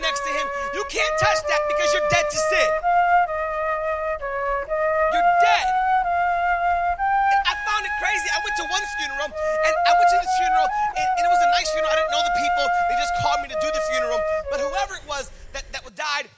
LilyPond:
\new Staff \with { instrumentName = "flute" } { \time 4/4 \tempo 4 = 129 cis''2 dis''4 d''4~ | d''4 dis''4 f''4 dis''4~ | dis''4 cis''4 dis''4 f''4 | fis''4 f''2 g''4 |
gis''1 | dis''4 f''4 fis''4 gis''8 fis''8 | f''4 dis''4 f''2~ | f''4 dis''2 cis''4 | }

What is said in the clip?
next to him. You can't touch that because you're dead to sin. You're dead. And I found it crazy. I went to one funeral and I went to this funeral and, and, it was a nice funeral. I didn't know the people. They just called me to do the funeral. But whoever it was that, that died,